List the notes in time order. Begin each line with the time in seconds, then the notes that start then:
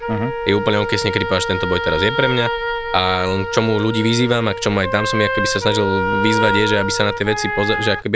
0.00 A#4
4.81 C5
5.60 A#4
7.24 G#4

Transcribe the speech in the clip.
Uh-huh. Je úplne OK niekedy povedať, že tento boj teraz je pre mňa. A k čomu ľudí vyzývam a k čomu aj tam som ja keby sa snažil vyzvať je, že aby sa na tie veci pozrel, že akoby